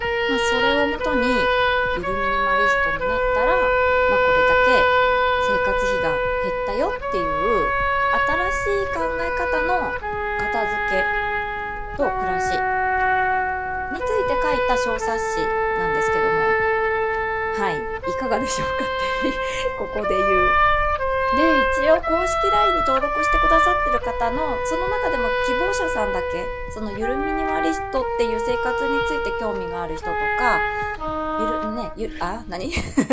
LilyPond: \new Staff \with { instrumentName = "oboe" } { \time 4/4 \tempo 4 = 60 ais'4 b'4 cis''4 b'4~ | b'2. cis''4~ | cis''4 b'4 gis'2 | fis'2 b'4 a'4~ |
a'2 c''2 | d''4 c''4 e''4 d''4 | b'2. g'4 | ais'2 gis'4 dis'4 | }